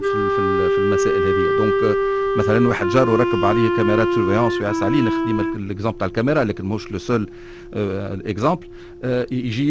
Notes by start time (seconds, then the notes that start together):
0.00 G4
2.79 F4
4.65 E4
5.56 F4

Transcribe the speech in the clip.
في في المسائل هذه. donc مثلا واحد جاره ركب عليه كاميرات surveillance ويعس عليه نخدم ال exemple تاع الكاميرا لكن مش le seul exemple يجي